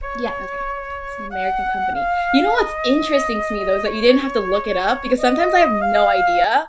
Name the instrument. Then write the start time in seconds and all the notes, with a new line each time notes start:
flute
0.01 C#5
1.30 F#5
1.94 F5
2.56 D#5
3.85 C#5
5.17 D#5
5.81 F5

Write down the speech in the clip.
Yeah. Okay. It's an American company. You know what's interesting to me though is that you didn't have to look it up because sometimes I have no idea.